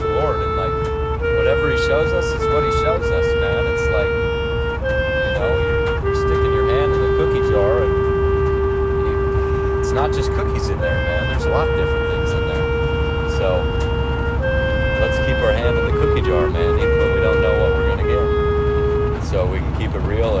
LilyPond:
\new Staff \with { instrumentName = "clarinet" } { \time 4/4 \tempo 4 = 100 a'2 ais'2 | a'4 ais'2. | c''4 ais'4 g'2~ | g'1~ |
g'2 c''4 ais'4~ | ais'1 | c''2 ais'8 gis'8 fis'8 gis'8 | ais'2 gis'2 | }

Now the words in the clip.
the lord and like whatever he shows us is what he shows us man. It's like you know you're, you're sticking your hand in the cookie jar and not just cookies in there, man. There's a lot of different things in there. So let's keep our hand in the cookie jar, man, even when we don't know what we're gonna get. So we can keep it real